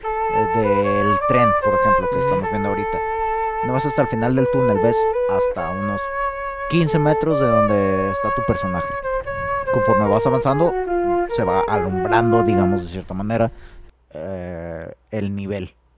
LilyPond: \new Staff \with { instrumentName = "flute" } { \time 4/4 \tempo 4 = 149 a'4. b'8 cis''4 d''4 | c''4 b'4 a'2~ | a'2~ a'8. b'4 a'16~ | a'8. b'4 cis''2~ cis''16~ |
cis''4 a'4 d''4 cis''4~ | cis''2~ cis''8 c''8 cis''4 | c''4 ais'4 gis'8 fis'8 f'4 | ais'4 gis'8 fis'8 f'2 | }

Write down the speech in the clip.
eh, del tren, por ejemplo, que estamos viendo ahorita. No vas hasta el final del túnel, ves hasta unos 15 metros de donde está tu personaje. Conforme vas avanzando, se va alumbrando, digamos, de cierta manera, eh, el nivel.